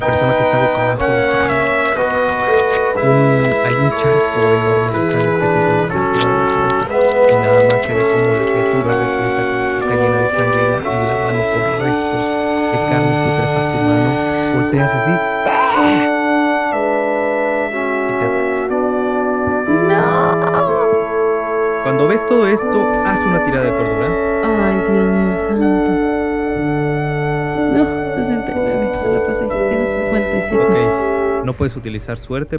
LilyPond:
<<
  \new Staff \with { instrumentName = "trumpet" } { \time 4/4 \tempo 4 = 61 g''4 fis''8 e''8 dis''4 e''4 | cis''4 b'4 a'4 e''4~ | e''4 fis''4 d''4 e''4 | fis''2. g''4 |
fis''4 e''2 d''4~ | d''4 cis''2 d''4 | e''2 fis''2~ | fis''2 e''2 | }
  \new Staff \with { instrumentName = "horn" } { \time 4/4 b'4 cis''4 b'2 | a'4 gis'4 fis'4 b'4 | a'8 g'8 fis'4. b'8 a'4~ | a'1~ |
a'4 b'4 fis'2 | gis'4 a'2~ a'8 gis'8 | a'1~ | a'4 b'2 a'8 g'8 | }
  \new Staff \with { instrumentName = "trombone" } { \time 4/4 dis'4 cis'4 fis'4 e'4~ | e'4. d'8 cis'4 b4 | cis'2 b8 g'8 fis'8 e'8 | d'2. e'4 |
d'2 cis'4 d'4 | e'2. d'4 | cis'2 d'2~ | d'2. cis'4 | }
  \new Staff \with { instrumentName = "tuba" } { \time 4/4 b4 ais4 b8 a8 gis4 | a4 e4 fis4 gis4 | a4 ais4 b4 cis'4 | d'4 d4 d'4 cis'4 |
d'4 gis4. ais8 b4 | e4 a2 b4 | cis'4 a4 d'4 d4 | d'8 cis'8 b8 a8 g4 a4 | }
>>